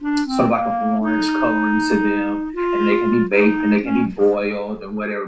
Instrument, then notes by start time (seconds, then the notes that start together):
clarinet
0.00 D4
0.26 C4
0.52 A#3
1.01 D#4
2.53 F4
3.30 D#4
3.81 C#4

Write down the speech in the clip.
sort of like an orange coloring to them, and they can be baked and they can be boiled and whatever.